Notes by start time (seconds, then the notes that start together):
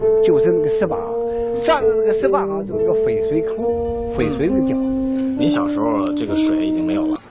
0.00 A3
0.89 A#3
1.79 A3
2.20 G3
2.70 A3
3.59 A#3
4.48 C4
5.36 D4
6.28 D#4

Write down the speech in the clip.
就是那个石坝，站在这个石坝上就是那个分水口，分水那个地方。您小时候这个水已经没有了？